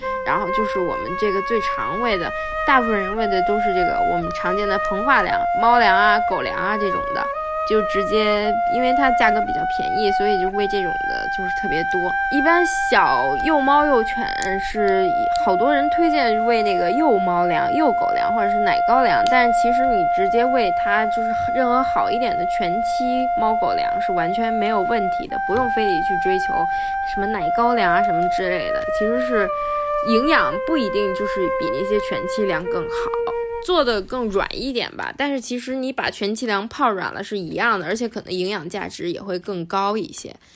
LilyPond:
\new Staff \with { instrumentName = "flute" } { \time 4/4 \tempo 4 = 57 c''4 cis''4 dis''4 f''4 | dis''4 f''4 cis''4 dis''4 | f''4 fis''4 g''2~ | g''2 f''2~ |
f''1~ | f''1 | g''2 f''4 dis''4 | d''4 c''2 ais'4 | }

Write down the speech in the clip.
然后就是我们这个最常喂的，大部分人喂的都是这个我们常见的膨化粮，猫粮啊、狗粮啊这种的。就直接，因为它价格比较便宜，所以就喂这种的就是特别多。一般小幼猫幼犬是好多人推荐喂那个幼猫粮、幼狗粮或者是奶高粮，但是其实你直接喂它就是任何好一点的全期猫狗粮是完全没有问题的，不用非得去追求什么奶高粮啊什么之类的，其实是营养不一定就是比那些全期粮更好。做的更软一点吧，但是其实你把全气粮泡软了是一样的，而且可能营养价值也会更高一些。